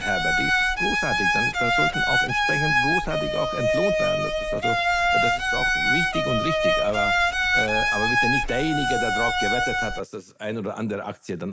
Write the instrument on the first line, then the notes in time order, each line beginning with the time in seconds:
violin
0.00 F#5
0.76 G#5
1.53 F5
1.93 F#5
2.28 G#5
3.09 D#5
4.62 F5
5.38 F#5
6.13 D#5
6.93 F5
7.32 F#5
7.67 G#5
8.48 F#5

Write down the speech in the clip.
Herbert. Das ist großartig. Dann, das sollten auch entsprechend großartig auch entlohnt werden. Das ist also, das ist auch wichtig und richtig. Aber, aber bitte nicht derjenige, der darauf gewettet hat, dass das ein oder andere Aktie dann